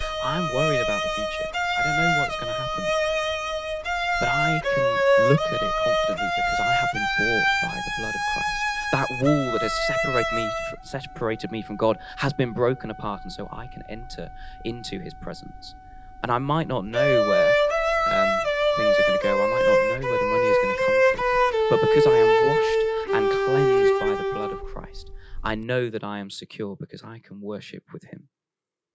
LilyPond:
\new Staff \with { instrumentName = "violin" } { \time 4/4 \tempo 4 = 78 dis''2 f''4 dis''4~ | dis''4 f''4 cis''4 dis''4 | f''4 g''4 gis''2 | e''2 fis''2~ |
fis''1~ | fis''2 d''4 e''4 | d''4 c''4 b'4 c''8 b'8 | a'2 g'2 | }